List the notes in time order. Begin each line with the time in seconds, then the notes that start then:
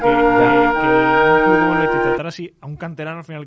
0.00 A#3 D4 A#4 F5
0.73 D#3 D#4 G5
1.85 F4